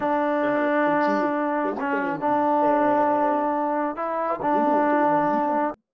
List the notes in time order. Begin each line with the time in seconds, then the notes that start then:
0.00 D4
1.79 C#4
2.20 D4
3.95 E4
4.42 D4